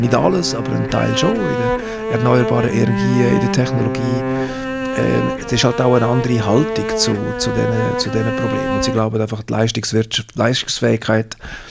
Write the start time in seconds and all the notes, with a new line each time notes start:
0.00 C3
0.91 C4
1.36 B3
1.80 A3
2.69 G3
3.59 C3
4.48 C4
5.41 A#3
6.27 A3
7.15 B3
8.05 C4